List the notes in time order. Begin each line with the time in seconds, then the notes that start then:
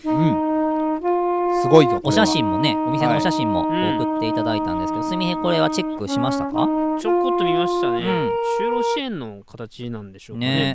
0.00 D#4
0.99 F4
2.00 D#4
6.02 C#4
6.51 D#4
7.01 F4
8.04 A#4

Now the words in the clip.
うん。すごいぞこお写真もねお店のお写真もはい。送っていただいたんですけど、すみへこれはチェックしましたか？ちょこっと見ましたね、うん。就労支援の形なんでしょうかね。